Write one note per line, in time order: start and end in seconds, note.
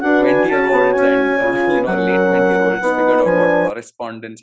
0.00 0.48 D4
0.00 1.39 F#4
0.00 0.49 B4
0.00 0.23 F#5
0.25 0.48 G#5
0.48 0.71 C#4
0.48 1.65 C#5
0.48 0.92 A5
0.71 0.94 B3
0.92 1.39 C#4
0.92 1.84 G#5
1.39 1.85 C#3
1.39 1.85 F4
1.66 1.88 B4
1.85 2.78 F#3
1.85 2.77 C#4
1.85 2.78 A#4
1.85 3.23 F#5
2.78 3.25 B3
2.78 3.27 D#4
2.78 3.70 B4
3.24 3.70 F3
3.24 3.70 D4
3.24 3.70 G#5